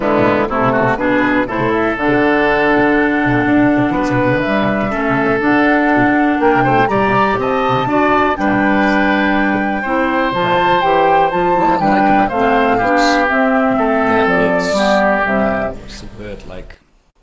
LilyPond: <<
  \new Staff \with { instrumentName = "flute" } { \time 4/4 \tempo 4 = 122 e'4 a'4 b'4 c''8 e''8 | fis''1~ | fis''4 e''2 fis''4~ | fis''4 g''4 ais''4 a''4~ |
a''4 g''2.~ | g''4 a''4 g''4 a''4 | g''4 f''2 e''4~ | e''4 d''2 e''4 | }
  \new Staff \with { instrumentName = "oboe" } { \time 4/4 b4 e'8 fis'8 gis'4 a'4~ | a'1 | b'2 a'2~ | a'4 ais'8 c''8 d''4 dis''4 |
d''4 b'2. | c''1 | b'4 c''4 g'2 | a'2 g'2 | }
  \new Staff \with { instrumentName = "clarinet" } { \time 4/4 gis4 a4 d'4 e'4 | d'1~ | d'2 cis'4 d'4~ | d'2 g'2 |
fis'4 d'2. | e'4 f'4 g'4 f'8 e'8 | d'4 c'4 d'4 c'4~ | c'2 b4 g4 | }
  \new Staff \with { instrumentName = "bassoon" } { \time 4/4 d4 c4 b,4 a,4 | d2. d'4 | b4 g4 a4 d'4~ | d'4 ais8 a8 g4 c'4 |
d'4 g2. | c'4 f4 e4 f4 | g4 a4 b4 c'4 | a4 f4 g4 c4 | }
>>